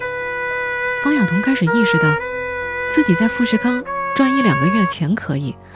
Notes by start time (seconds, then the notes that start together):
0.00 B4
1.66 A#4
2.19 B4
3.85 C#5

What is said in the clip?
方晓彤开始意识到，自己在富士康赚一两个月的钱可以，